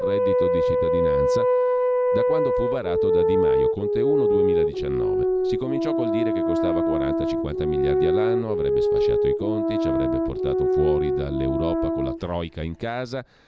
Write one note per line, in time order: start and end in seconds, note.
0.00 2.81 B4
2.83 3.76 A4
3.78 4.72 G#4
4.73 5.62 F#4
5.62 7.50 E4
7.50 8.43 F#4
8.46 9.39 G#4
9.39 10.33 E4
10.33 11.25 F#4
11.25 12.19 E4